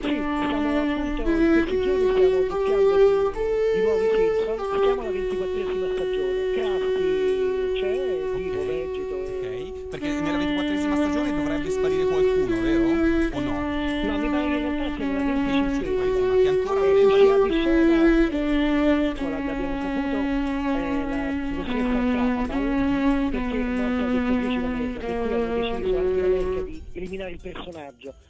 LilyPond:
\new Staff \with { instrumentName = "viola" } { \time 4/4 \tempo 4 = 72 d'4. e'8 fis'4 g'4 | a'4. g'8 fis'2~ | fis'1 | d'2 fis'4 e'4 |
d'2 cis'4 fis'4 | g'4 e'4 d'4 cis'4~ | cis'2 b4 cis'4 | b2 ais4 fis4 | }